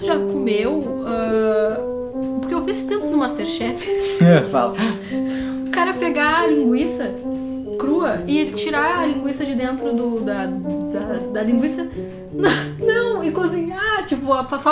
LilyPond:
\new Staff \with { instrumentName = "tuba" } { \time 4/4 \tempo 4 = 141 g2 c'8 b8 a4 | b4 c'2 d'4 | e'8 f'8 g'4 g2 | c'2 b4 a4 |
b4 c'4 gis8 g8 f8 g8 | gis8 ais8 c'4 cis'8 c'8 ais4 | c'4 d'4 b4 c'4 | fis4 d4 g2 | }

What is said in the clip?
tu já comeu, ah, porque eu vi esses tempos no Masterchef, Fala. o cara pegar a linguiça crua e ele tirar a linguiça de dentro do, da, da, da linguiça. Não, e cozinhar, tipo, a- passar